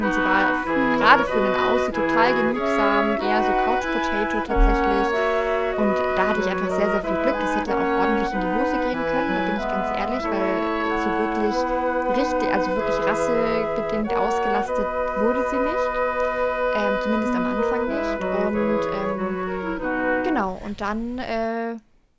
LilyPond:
<<
  \new Staff \with { instrumentName = "flute" } { \time 4/4 \tempo 4 = 94 b'4. cis''8 dis''4 b'4 | e''4 fis''4 gis''4 fis''4 | e''4 dis''4 cis''8 dis''8 e''8 gis''8 | fis''2 gis''4 e''4~ |
e''4 fis''2. | e''2 fis''4 dis''4~ | dis''1 | e''8 dis''8 cis''2 b'4 | }
  \new Staff \with { instrumentName = "oboe" } { \time 4/4 fis'4 gis'8 ais'8 b'4 gis'4 | cis''4 b'2 cis''4~ | cis''4 b'4. ais'8 b'4 | cis''4 b'2. |
cis''2 b'2~ | b'2 cis''4 b'4~ | b'1~ | b'2~ b'8 ais'8 fis'4 | }
  \new Staff \with { instrumentName = "clarinet" } { \time 4/4 dis'4 e'4 fis'4 e'8 fis'8 | gis'4 fis'4 e'4 cis'4 | fis'2. e'8 dis'8 | cis'4 dis'4 e'4 b4 |
e'2. dis'4 | gis'2 fis'2~ | fis'1 | e'8 fis'8 gis'4 fis'8. e'16 dis'4 | }
  \new Staff \with { instrumentName = "bassoon" } { \time 4/4 b4 e4 b,4 e4 | cis'4 dis'4 e'4 ais4~ | ais4 b4 fis4 gis4 | ais4 b4 e8 fis8 gis4 |
a2 b2 | e2 ais4 b4~ | b2.~ b8 ais8 | gis8 fis8 e4 fis4 b,4 | }
>>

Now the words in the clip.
Und sie war hm. gerade für einen Aussie total genügsam, eher so Couch Potato tatsächlich. Und da hatte ich einfach sehr, sehr viel Glück. Das hätte auch ordentlich in die Hose gehen können, da bin ich ganz ehrlich, weil so wirklich richtig, also wirklich rassebedingt ausgelastet wurde sie nicht. Ähm, zumindest mhm. am Anfang nicht. Und ähm, genau, und dann äh,